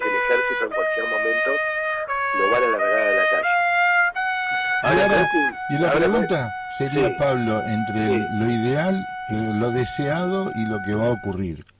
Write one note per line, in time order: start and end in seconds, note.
0.00 0.69 B4
0.70 2.07 D#5
2.07 2.76 C#5
2.77 3.42 D#5
3.42 4.11 F5
4.14 4.83 F#5
4.83 5.51 G#5
5.51 11.38 F#5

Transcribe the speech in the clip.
que el ejército en cualquier momento lo van a largar a la calle. Ahora, y la pregunta sería, Pablo, entre lo ideal, lo deseado y lo que va a ocurrir.